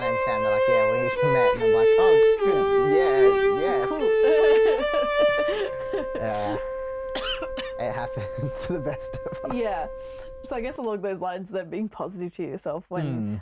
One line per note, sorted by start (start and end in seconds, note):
0.00 1.16 C5
1.16 1.56 B4
1.59 2.38 A4
2.38 3.98 G4
3.99 4.78 A4
4.78 5.58 D5
5.58 10.76 C5